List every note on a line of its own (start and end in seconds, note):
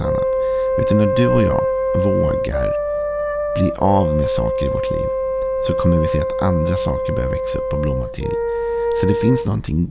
0.00 2.51 C5
2.51 3.78 D5
3.78 8.20 C5
8.20 9.47 A#4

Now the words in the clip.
annat. Vet du, när du och jag vågar bli av med saker i vårt liv så kommer vi se att andra saker börjar växa upp och blomma till. Så det finns någonting